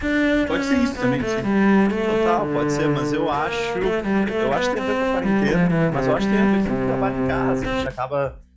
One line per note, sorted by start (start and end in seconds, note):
0.01 0.47 D4
0.47 0.95 C#4
0.95 1.19 B3
1.21 1.44 A3
1.44 1.90 G3
1.90 2.37 A3
2.38 3.33 D3
3.34 3.81 A#3
3.83 4.03 A3
4.03 4.27 G3
4.28 4.52 A3
4.53 4.77 B3
4.77 5.23 C4
5.23 5.47 G3
5.52 5.70 F3
5.70 5.92 E3
5.92 6.16 C3
6.18 6.65 G3
6.68 7.63 C3
7.64 7.86 C4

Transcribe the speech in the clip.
Pode ser isso também, não sei. Total, pode ser, mas eu acho. Eu acho que tem a ver com a quarentena, mas eu acho que tem a ver com o trabalho em casa. A gente acaba